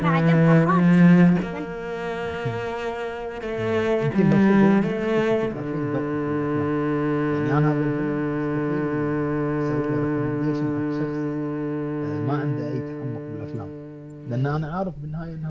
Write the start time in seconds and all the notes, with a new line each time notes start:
0.00 E3
0.67 F3
1.42 A#3
3.41 A3
4.14 G3
4.82 A3
5.52 D3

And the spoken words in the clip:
ما عجبها خالص. آه، انت المفروض بما انها أختك انت تعرفين ذوقها في الأفلام يعني أنا هذا الفيلم مستحيل أسوي له ريكومنديشن حق شخص آه، ما عنده أي تعمق بالأفلام. لأن أنا عارف بالنهاية إنه